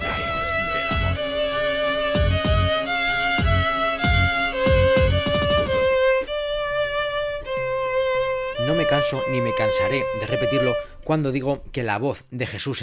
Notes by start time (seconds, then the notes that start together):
0.00 E5
1.15 D5
2.30 D#5
2.85 F5
3.44 E5
3.98 F5
4.52 C5
5.11 D5
5.66 C5
6.27 D5
7.45 C5
8.55 D5
9.15 C5
10.28 D5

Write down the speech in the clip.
Del amor. No me canso ni me cansaré de repetirlo cuando digo que la voz de Jesús